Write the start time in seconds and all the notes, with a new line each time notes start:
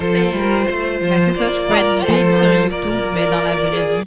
0.00 F3 F4 A4 C5
0.32 G3 A#4
0.65 A3 C5
1.01 F3
1.35 A#3 D5
1.71 A#4
2.01 F3 A4 C5
2.68 A#3 A#4 D5
3.71 G#4